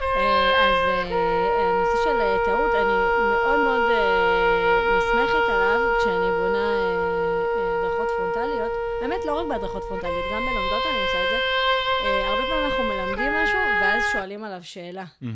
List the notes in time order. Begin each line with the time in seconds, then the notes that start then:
0.00 C5
1.10 A#4
10.03 C5
13.16 G#4